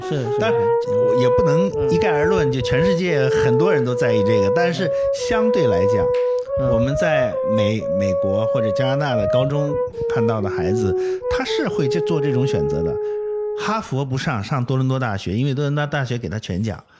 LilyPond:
\new Staff \with { instrumentName = "horn" } { \time 4/4 \tempo 4 = 139 fis'8 gis'8 ais'4 b'2 | a'2 b'4 a'4~ | a'4 b'2 cis''4 | b'2. cis''4 |
dis''4 c''4 cis''2~ | cis''4 dis''4 cis''8 b'8 ais'4 | fis'2 b'8 a'8 gis'4~ | gis'1 | }